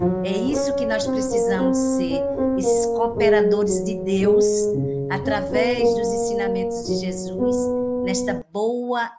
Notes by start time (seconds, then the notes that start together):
0.00 F#3
0.53 C#4
1.06 C4
1.30 A#3
1.58 C4
2.10 C#4
2.37 C4
2.63 A#3
3.16 G#3
3.67 F#3
4.21 G#3
4.74 C#3
5.24 C#4
5.52 B3
5.79 A#3
6.87 F#3
7.38 B3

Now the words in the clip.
É isso que nós precisamos ser, esses cooperadores de Deus, através dos ensinamentos de Jesus nesta boa